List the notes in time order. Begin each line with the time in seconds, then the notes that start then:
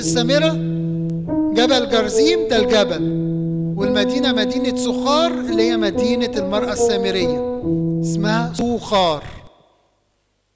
0.00 E3
1.28 D#4
1.69 C#4
1.90 B3
2.11 A3
2.54 B3
2.95 E3
3.80 B3
5.48 E4
5.94 B3
6.33 C#4
6.54 B3
6.77 A#3
7.19 B3
7.62 E3